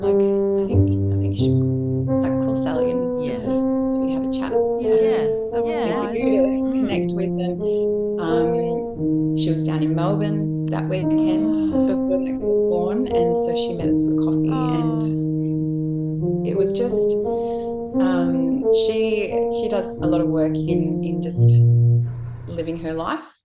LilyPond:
\new Staff \with { instrumentName = "tuba" } { \time 4/4 \tempo 4 = 87 g4 g,4 c4 c'4 | b4 c'4. ais8 a4 | ais4 c'4 f4 gis4 | ais4 dis2. |
dis'4 c'4 gis4 ais4 | dis2.~ dis8 f8 | g8 gis8 ais4 c'4 a4 | ais4 dis4 f4 ais,4 | }